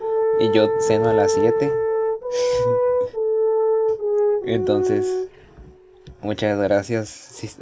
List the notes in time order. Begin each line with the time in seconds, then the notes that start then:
0.00 A4
2.21 B4
3.13 A4
3.98 G#4
4.40 F#4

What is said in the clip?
y yo ceno a las 7. Entonces, muchas gracias.